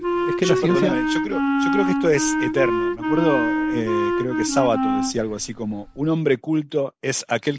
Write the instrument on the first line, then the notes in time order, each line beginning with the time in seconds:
clarinet
0.00 F4
0.40 F#4
0.66 F4
0.84 D#4
1.27 C#4
2.10 D#4
2.53 F4
2.98 D#4
3.83 F4
4.26 D#4
4.47 C#4
4.69 C4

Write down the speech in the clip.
es que la ciencia... yo creo, yo creo que esto es eterno. Me acuerdo, eh, creo que Sábato decía algo así como, un hombre culto es aquel